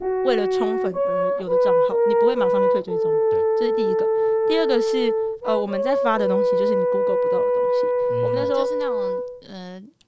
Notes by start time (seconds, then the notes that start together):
0.00 F#4
0.92 C#5
1.46 B4
1.90 A#4
2.34 B4
2.87 A4
5.41 B4
5.67 C#5
6.14 B4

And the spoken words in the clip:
为了冲粉而有的账号，你不会马上去退追踪。对，这是第一个。第二个是呃，我们在发的东西就是你 Google 不到的东西。嗯我们那时候就是那种呃，